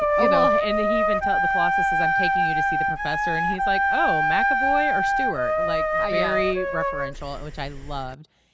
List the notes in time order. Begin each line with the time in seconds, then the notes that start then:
0.00 D5
0.59 D#5
1.20 G5
2.96 G#5
3.57 G5
5.34 D#5
6.54 C#5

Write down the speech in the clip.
You Oh, know, well, and he even tell the Colossus says, "I'm taking you to see the professor," and he's like, "Oh, McAvoy or Stewart?" Like Uh, yeah. very referential, which I loved.